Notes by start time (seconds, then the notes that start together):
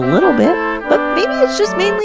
0.00 C4 G4 E5
0.19 B3 D4 D5
0.42 A3 E4 A4 C5
0.79 B3 D4 G4 D5
1.20 C4 E5
1.59 A3 A4 D5
1.65 F#3
1.81 C5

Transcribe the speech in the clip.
little bit, but maybe it's just mainly